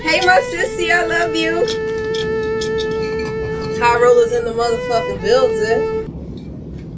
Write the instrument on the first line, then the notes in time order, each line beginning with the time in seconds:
viola
0.00 B4
0.56 A4
4.60 B4
5.19 A4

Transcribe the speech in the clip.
Hey, my sissy. I love you. High rollers in the motherfucking building.